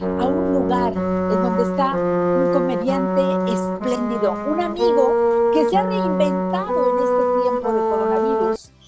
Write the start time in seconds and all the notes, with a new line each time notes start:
0.00 F#2
0.94 F#3
1.90 F3
2.86 F#3
3.79 G#3
4.78 A#3
5.71 F#3
6.66 B3
7.62 A3